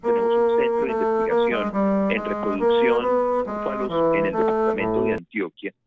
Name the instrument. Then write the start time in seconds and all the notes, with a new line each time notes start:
bassoon
0.03 A#3
0.87 A3
1.28 A#3
1.50 G#3
1.72 G3
2.15 G#3
2.59 A#3
3.01 B3
3.45 G#3
3.88 E3
4.32 A3
4.78 A2